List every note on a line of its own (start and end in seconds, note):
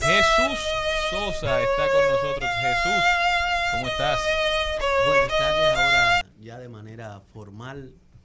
0.01 0.48 E5
0.48 1.44 D#5
1.46 2.40 C#5
2.40 3.83 F5
3.83 4.79 D#5
4.80 5.28 C#5
5.29 5.75 D#5
5.75 6.21 F5